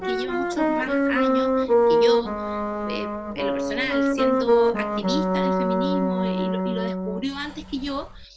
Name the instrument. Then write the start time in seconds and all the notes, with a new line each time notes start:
bassoon
0.00 F#4
0.27 F4
0.56 D#4
0.86 C#4
1.13 C4
1.67 A#3
2.24 G#3
3.35 C#3
3.87 C#4
4.17 C4
4.46 A#3
4.73 G#3
5.02 F#3